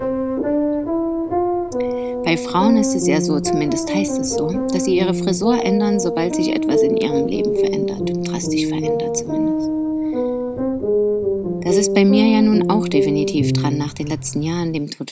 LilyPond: \new Staff \with { instrumentName = "tuba" } { \time 4/4 \tempo 4 = 139 c'4 d'4 e'4 f'4 | b2 c'4 f4 | f'8 e'8 d'8 c'8 ais8 c'4 f8~ | f8 ais2 dis'4 a8~ |
a8 ais8 gis8 g4 f4 dis8~ | dis8 ais4 dis'2 b8~ | b8 c'8 gis4 g8 f8 g4 | c'4 f4 g4 c4 | }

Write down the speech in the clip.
Bei Frauen ist es ja so, zumindest heißt es so, dass sie ihre Frisur ändern, sobald sich etwas in ihrem Leben verändert, drastisch verändert zumindest. Das ist bei mir ja nun auch definitiv dran nach den letzten Jahren, dem Tod